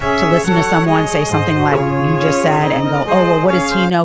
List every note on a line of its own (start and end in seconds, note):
0.00 0.41 C#4
0.00 0.45 G#4
0.00 1.31 C#5
0.00 0.44 E5
0.44 0.86 F#3
0.44 0.85 A4
0.44 0.87 F#5
0.85 1.29 G#3
0.85 1.51 G#4
0.85 1.74 D#5
1.29 1.73 G#2
1.29 1.75 C5
1.53 1.74 F#4
1.74 2.18 C#3
1.74 2.59 F4
1.74 2.84 G#4
1.74 2.60 C#5
2.18 2.59 C#4
2.59 3.02 C4
2.59 3.03 D#4
2.59 3.47 D#5
2.85 3.06 A#4
3.03 3.47 G#3
3.03 3.90 G#4
3.03 3.47 C5
3.47 3.90 C#4
3.47 3.69 C#5
3.47 3.90 F5
3.70 3.90 C5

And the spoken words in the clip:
to listen to someone say something like you just said and go, oh, well, what does he know?